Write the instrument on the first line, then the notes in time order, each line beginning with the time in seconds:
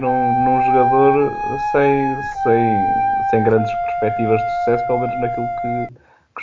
flute
0.00 G5
1.16 G#5
2.34 G5
3.54 F5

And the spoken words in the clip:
num, num jogador sem, sem, sem grandes perspectivas de sucesso, pelo menos naquilo que, que